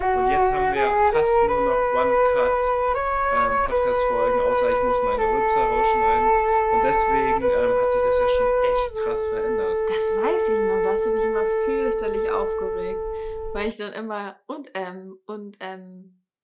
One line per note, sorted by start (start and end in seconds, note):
0.00 0.73 F#4
0.74 1.11 G#4
1.11 1.48 A#4
1.48 2.94 B4
2.94 3.68 C#5
3.69 5.18 B4
5.18 7.40 A4
7.40 8.88 B4
8.88 13.69 A4